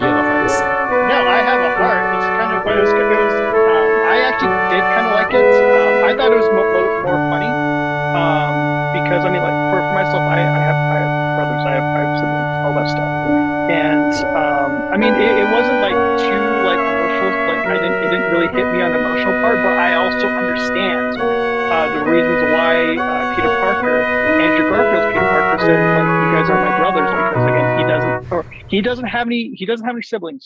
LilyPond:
<<
  \new Staff \with { instrumentName = "trumpet" } { \time 4/4 \tempo 4 = 68 d''1 | cis''4 d''4 e''4 cis''4 | fis''1~ | fis''1~ |
fis''4 g''4 fis''4 e''4~ | e''4 dis''2. | fis''4 dis''4 fis''4 dis''4 | e''4 dis''8 cis''4. b'4 | }
  \new Staff \with { instrumentName = "trumpet" } { \time 4/4 a'4 b'4 a'4 b'4 | a'2 b'4 a'4~ | a'1~ | a'1~ |
a'4 b'4 cis''2 | ais'4 b'2. | cis''4 b'4 cis''4 b'4~ | b'8 ais'8 b'4. ais'8 fis'4 | }
  \new Staff \with { instrumentName = "trombone" } { \time 4/4 fis'2. e'4~ | e'4 fis'4 b4 e'4 | d'1~ | d'1~ |
d'2 cis'2 | fis'1~ | fis'1 | e'8 fis'8 gis'4 fis'8. e'16 dis'4 | }
  \new Staff \with { instrumentName = "tuba" } { \time 4/4 d'8 cis'8 b4 fis4 gis4 | a4 fis4 gis4 a4 | d1~ | d2. d'4 |
cis'4 b4 ais2 | fis4 b2. | ais4 b4. ais8 b8 dis'8 | gis8 fis8 e4 fis4 b,4 | }
>>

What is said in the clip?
You have a heart and soul. No, I have a heart. It's kind of, but it was, it was. Um, I actually did kind of like it. Um, I thought it was mo- mo- more funny, um, because I mean, like for for myself, I, I have I have brothers, I have I have siblings, all that stuff, and um, I mean, it, it wasn't like too like emotional. Like I didn't, it didn't really hit me on the emotional part, but I also understand uh, the reasons why uh, Peter Parker. Andrew Garfield's Peter Parker said, like, you guys are my brothers because again, he doesn't or he doesn't have any he doesn't have any siblings.